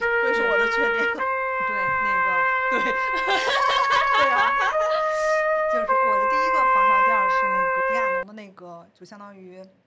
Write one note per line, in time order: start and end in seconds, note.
0.01 1.18 A#4
1.18 3.52 C5
3.52 4.70 C#5
4.71 5.88 D#5
5.88 8.23 C5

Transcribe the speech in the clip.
贵是我的缺点。对，那个对， 对啊，就是我的第一个防潮垫儿是那个迪亚侬的那个，就相当于